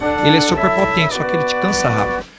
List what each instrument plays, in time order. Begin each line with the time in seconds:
0.00 tuba D4, trombone D4, horn A4, trumpet F#5
0.53 tuba C#4, trombone E4, trumpet E5
1.09 tuba B3, trombone F#4, horn B4, trumpet D5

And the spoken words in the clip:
Ele é super potente, só que ele te cansa rápido.